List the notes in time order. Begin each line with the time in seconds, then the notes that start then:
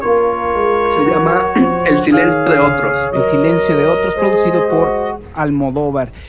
0.00 A#3 F4 A#4 C#5
0.53 G#3
1.04 F#3 F#4
1.56 F3 C5
2.10 D#3 G#4 C#5 F5
2.62 C#3
3.12 F#3 A#4 D#5
4.14 G#3 G#4 C5
4.68 F#4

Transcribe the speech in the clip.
Se llama El silencio de otros. El silencio de otros, producido por Almodóvar.